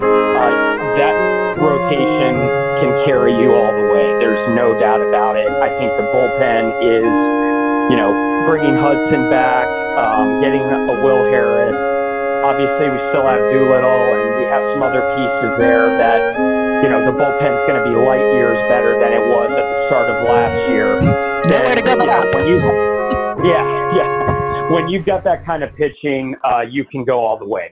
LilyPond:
<<
  \new Staff \with { instrumentName = "trumpet" } { \time 4/4 \tempo 4 = 77 gis'8 ais'8 c''4 f''2 | dis''2. f''4~ | f''4 gis''2 fis''4~ | fis''4 gis''2 f''4~ |
f''4 dis''2 f''4 | g''4 gis''4 f''4 dis''4~ | dis''4 f''4 fis''4 f''8 dis''8~ | dis''2 cis''2 | }
  \new Staff \with { instrumentName = "horn" } { \time 4/4 dis'4 gis'4 cis''8 c''8 cis''4 | c''2. cis''4~ | cis''4 ais'2.~ | ais'4 gis'4 c''4 cis''4~ |
cis''4 c''2 cis''4~ | cis''4 dis''4 cis''4 c''4~ | c''4 cis''2.~ | cis''4 c''4 gis'2 | }
  \new Staff \with { instrumentName = "trombone" } { \time 4/4 c'8 cis'8 dis'4 f'8 fis'8 gis'4~ | gis'1~ | gis'4 f'2 dis'4~ | dis'2 gis'2~ |
gis'1 | ais'4 gis'2.~ | gis'2 ais'4 gis'4 | ais'4 gis'8 fis'8 f'2 | }
  \new Staff \with { instrumentName = "tuba" } { \time 4/4 gis4. fis8 f8 dis8 cis4 | gis2. cis'4~ | cis'4 d'2 dis'4 | cis'4 c'4 gis4 cis'4~ |
cis'4 gis2 cis'4 | c'8 ais8 c'4 cis'4 gis4~ | gis4 cis'4 ais8 c'8 cis'4 | fis4 gis4 cis2 | }
>>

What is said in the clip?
uh, that rotation can carry you all the way. There's no doubt about it. I think the bullpen is, you know, bringing Hudson back, um, getting a Will Harris. Obviously, we still have Doolittle, and we have some other pieces there that you know, the bullpen's going to be light years better than it was at the start of last year. Nowhere to go but you know, when you, yeah, yeah, when you've got that kind of pitching, uh, you can go all the way.